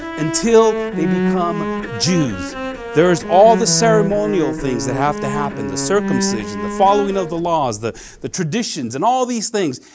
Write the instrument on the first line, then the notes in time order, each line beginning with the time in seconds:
cello
0.00 E4
0.46 A3
0.92 F#3
1.37 G#3
1.84 A#3
2.05 C4
2.30 C#4
2.52 C4
2.75 A#3
3.22 G#3
3.45 F#3
3.64 E3
4.13 D#3
4.60 C#3
5.05 G#3
5.52 C#3
5.93 G3
6.41 G#3
6.88 C#4
7.09 A#3